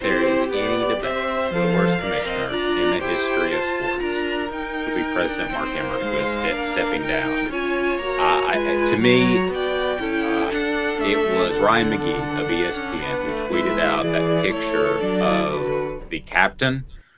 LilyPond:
<<
  \new Staff \with { instrumentName = "violin" } { \time 4/4 \tempo 4 = 120 c''4 d''4 e''4 f''4~ | f''4 ais''4 g''4 a''4 | ais''4 g''2. | f''2 g''4 gis''4 |
ais''4 gis''4 ais''4 g''4~ | g''4 fis''4 e''4 fis''4~ | fis''2. e''4 | d''4 cis''4 d''4 b'4 | }
  \new Staff \with { instrumentName = "violin" } { \time 4/4 g'2 c''2 | d''8 dis''8 d''4 c''2 | ais'2. c''4~ | c''4 ais'2 cis''4~ |
cis''4 b'4 cis''4 d''4 | a'1~ | a'2 b'2 | gis'4 a'2. | }
  \new Staff \with { instrumentName = "viola" } { \time 4/4 e'4 g'2 a'4 | ais'4 f'4 g'4 f'4~ | f'4 dis'2.~ | dis'4 d'4 dis'4 f'4 |
fis'4 f'4 fis'2 | e'4 d'4. cis'8 d'4~ | d'2. e'4~ | e'2 d'8 e'8 fis'4 | }
  \new Staff \with { instrumentName = "cello" } { \time 4/4 c'4 b4 c'4 f4 | ais8 c'8 d'4 e'4 f'4 | d'4 dis'4. d'8 c'8 ais8 | gis4 ais4 dis'4 cis'4 |
ais4 gis4 fis4 b4 | cis'4 d'4 a4 d4~ | d4 d'8 cis'8 b8 a8 gis4 | e4 a4 fis4 d4 | }
>>